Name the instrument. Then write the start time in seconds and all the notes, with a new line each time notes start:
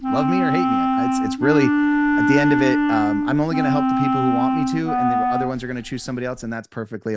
clarinet
0.00 C4
1.38 D4
3.50 C4
4.83 B3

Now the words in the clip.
Love me or hate me. It's it's really at the end of it, um, I'm only going to help the people who want me to, and the other ones are going to choose somebody else, and that's perfectly